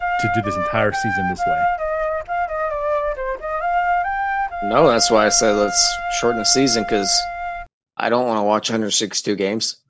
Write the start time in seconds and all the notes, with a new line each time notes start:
0.00 F5
0.42 D5
0.91 G5
1.37 F5
1.78 D#5
2.27 F5
2.48 D#5
2.70 D5
3.15 C5
3.40 D#5
3.60 F5
4.03 G5
4.50 F5